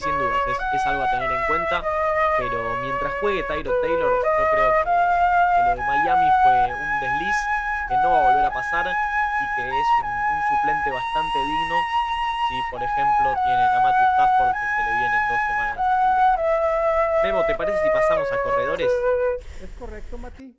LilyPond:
\new Staff \with { instrumentName = "flute" } { \time 4/4 \tempo 4 = 99 cis''4 fis''4 e''4 dis''4 | cis''2 b'4 dis''4 | f''4. gis''8 fis''4 gis''4~ | gis''4 fis''4 gis''2 |
ais''8 gis''4. ais''2~ | ais''4 gis''4 fis''2 | gis''2 fis''4 e''4~ | e''4 dis''4 cis''4 b'4 | }